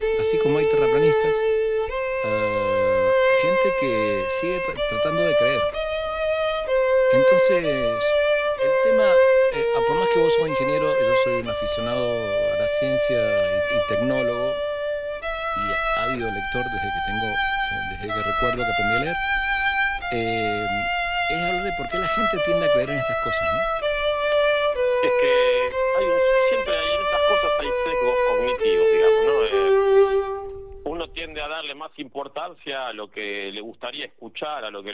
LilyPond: \new Staff \with { instrumentName = "violin" } { \time 4/4 \tempo 4 = 63 a'2 c''2~ | c''4 d''4 dis''4 c''4 | d''4 c''4 ais'4 c''4 | d''1 |
e''4 g''2 e''8 f''8 | g''4 f''2 e''8 d''8 | e''4 d''4 b'4 c''4 | d''4 b'4 a'4 g'4 | }